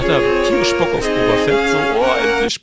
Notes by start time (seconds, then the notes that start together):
0.00 C#4 F4 G#4 C#5
0.24 C4
0.48 A#3 A#4
0.99 C4 D#4 G#4 D#5
1.48 C#4 F5
1.99 A#3 A#4 F#5